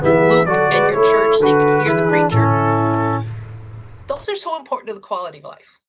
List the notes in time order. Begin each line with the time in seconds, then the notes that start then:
0.00 E3 B3 G#4 E5
0.45 F#3 F#4 A4 D5
0.71 G#3 B4
0.90 A3 E4 C#5
1.17 A4
1.39 D3 F#4 B4
1.85 E3 E4 G#4
2.09 D4
2.30 A2 C#4 E4 A4